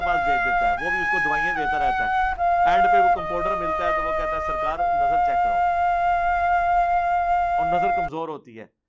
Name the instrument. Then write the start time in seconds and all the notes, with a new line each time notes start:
flute
0.00 F5
0.77 G#5
1.55 F#5
2.37 F5
3.16 D#5
4.76 F5